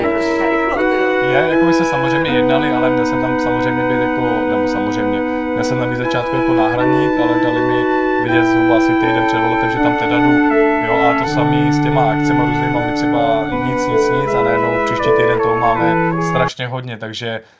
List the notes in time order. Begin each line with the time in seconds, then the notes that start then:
0.00 C#4 E4 A#4 E5
0.74 D#4 F#4 B4 F#5
1.49 E4 G#5
2.23 B3 D#4 F#5
6.01 E4 G#5
6.75 D#4 F#4 A5
7.12 E4
7.52 F#4
8.26 E4 G5
9.00 C#4 A4
9.75 D4 F#5
10.49 A3 E5
10.88 C#4
11.23 D3 D4 F#5
12.75 D4
13.12 C#4
13.50 B3 B4
13.90 A3
14.24 G#3 E4 E5
14.98 A3 D5
15.38 A4 C#5
15.75 E3 B4
16.11 G#4 C#5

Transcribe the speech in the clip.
je hrozně narychlo, ty jo. Je, jako my se samozřejmě jednali, ale měl jsem tam samozřejmě být jako, nebo samozřejmě, měl jsem tam být začátku jako náhradník, ale dali mi vidět zhruba asi týden před odletem, že tam teda jdu, jo, a to samý s těma akcemi různýma, my třeba nic, nic, nic a najednou příští týden toho máme strašně hodně, takže